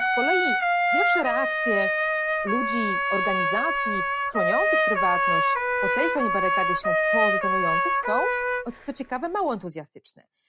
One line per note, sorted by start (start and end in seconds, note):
0.00 0.61 F#5
0.61 1.23 F5
1.24 2.47 D#5
2.47 4.32 C#5
4.34 4.95 D#5
4.95 5.55 C#5
5.55 6.17 B4
6.18 6.80 C#5
6.84 7.41 D#5
7.41 8.02 C#5
8.04 8.65 B4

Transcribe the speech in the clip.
z kolei pierwsze reakcje ludzi, organizacji chroniących prywatność po tej stronie barykady się pozycjonujących są co ciekawe, mało entuzjastyczne.